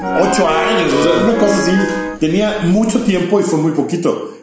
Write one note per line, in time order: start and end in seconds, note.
0.00 0.22 F#3
0.00 0.43 C#4
0.00 0.22 A#4
0.00 0.44 F#5
0.22 0.44 G#3
0.22 0.44 C5
0.43 0.88 A#3
0.43 1.30 F#4
0.43 0.88 C#5
0.43 0.87 E5
0.88 1.31 B3
0.88 1.31 B4
0.88 1.31 D#5
1.30 1.75 C#4
1.30 1.72 E4
1.30 2.21 G#4
1.30 1.74 C#5
1.72 2.19 G#3
1.72 2.15 D#4
1.72 2.18 B4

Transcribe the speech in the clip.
ocho años, o sea, una cosa así. Tenía mucho tiempo y fue muy poquito.